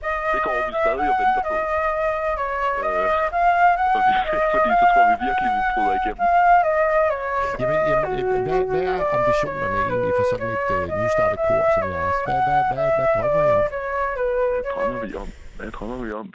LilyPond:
\new Staff \with { instrumentName = "flute" } { \time 4/4 \tempo 4 = 127 dis''4. e''8 fis''4 dis''4~ | dis''4 cis''4 dis''4 f''4 | fis''4 dis''4 f''4 fis''4~ | fis''4 f''4 dis''4 cis''4 |
dis''4 fis'2 d''4 | cis''4 b'4 cis''4 dis''4 | e''4 cis''4 fis''4 e''4 | d''4 cis''4 b'4 cis''4 | }